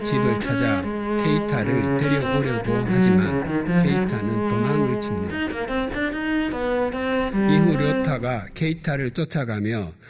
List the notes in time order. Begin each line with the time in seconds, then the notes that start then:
0.00 G#3
0.44 C#4
0.83 G#3
1.63 C#3
2.02 C#4
2.22 C4
2.44 A#3
2.65 G#3
2.88 F#3
3.25 C#3
3.46 D#3
3.67 F3
3.89 F#3
4.06 G#3
5.30 D#4
5.50 A#3
5.68 C4
5.94 D4
6.12 D#4
6.52 B3
6.92 C4
7.32 G3
7.73 C4